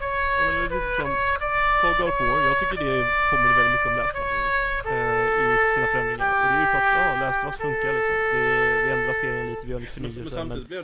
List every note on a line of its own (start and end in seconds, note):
0.00 0.69 C#5
0.70 1.03 B4
1.03 1.38 C#5
1.40 2.04 D5
2.04 2.73 C#5
2.76 4.13 D5
4.13 4.82 C#5
4.84 6.18 A4
6.18 7.56 G4
7.59 9.66 A4